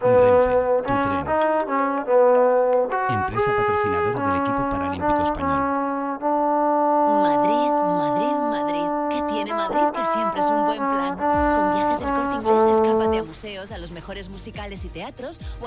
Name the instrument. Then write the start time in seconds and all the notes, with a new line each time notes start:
trombone
0.01 B3
0.84 C#4
1.26 D#4
1.67 C#4
2.05 B3
2.91 F#4
3.34 G#4
4.15 C#4
4.98 D4
5.37 C#4
6.20 D4
9.49 E4
9.72 D4
9.93 E4
10.35 D4
10.76 C#4
11.18 D4
12.01 C#4
12.43 A3